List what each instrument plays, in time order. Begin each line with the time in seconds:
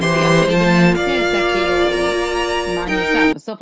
0.00 cello E3, viola G4, violin C5 C6
0.48 cello F3, viola F4, violin A5
0.94 cello A#3, violin D5 F5
1.90 violin A#5
2.86 viola D#4, cello D#4, violin A#4 G5